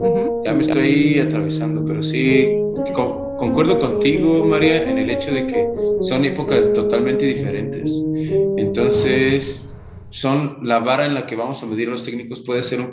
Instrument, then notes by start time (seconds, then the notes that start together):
tuba
0.00 A#3
0.46 D#3
2.27 G#3
2.76 C#4
3.45 C4
3.67 A#3
3.89 G#3
4.13 F#3
4.36 G#3
4.61 A#3
4.84 C4
5.08 C#4
5.30 C4
5.52 A#3
5.76 G#3
5.97 F#3
6.45 G#3
7.36 C#3
7.80 D#3
8.30 G3
8.77 G#3